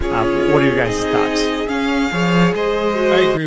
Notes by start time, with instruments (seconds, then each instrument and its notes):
0.00 cello C#4, viola F4, violin G#4 C#5
0.82 cello C4, viola D#4, violin D#5
1.67 viola C#4, cello C#4, violin F5
2.11 cello F3, viola G#4, violin C#5
2.53 cello G#3, violin C5 D#5
2.94 viola F#4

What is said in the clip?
Uh, what are your guys' thoughts? I agree.